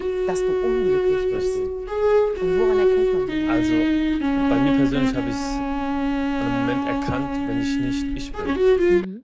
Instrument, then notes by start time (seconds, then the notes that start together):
viola
0.00 F#4
1.87 G#4
2.36 F#4
3.28 D#4
4.20 C#4
4.93 C4
5.13 C#4
8.34 G#4
8.45 C#4
8.55 F#4
8.78 F4